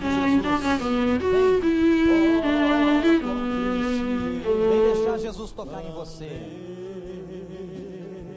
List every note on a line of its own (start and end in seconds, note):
0.00 0.40 C#4
0.43 0.61 D4
0.61 0.79 C#4
0.79 1.19 B3
1.20 1.60 F#4
1.62 2.42 E4
2.42 3.02 D4
3.03 3.20 E4
3.20 4.41 B3
4.44 5.24 A3